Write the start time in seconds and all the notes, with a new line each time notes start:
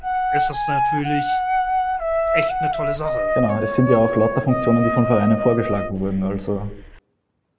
0.00 F#5
0.51 G#5
1.02 F#5
1.99 E5
2.48 F#5
2.72 E5
3.03 D#5
3.49 C#5
4.46 D#5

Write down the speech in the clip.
ist das natürlich echt eine tolle Sache. Genau, es sind ja auch lauter Funktionen, die von Vereinen vorgeschlagen wurden, also